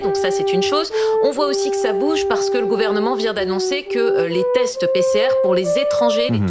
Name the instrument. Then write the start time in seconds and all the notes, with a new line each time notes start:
horn
0.00 G4
0.90 A4
1.36 G4
3.36 F#4
3.86 G4
4.28 B4
4.73 C5
5.63 D5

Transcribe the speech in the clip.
Donc ça, c'est une chose. On voit aussi que ça bouge parce que le gouvernement vient d'annoncer que euh, les tests PCR pour les étrangers, les mhm.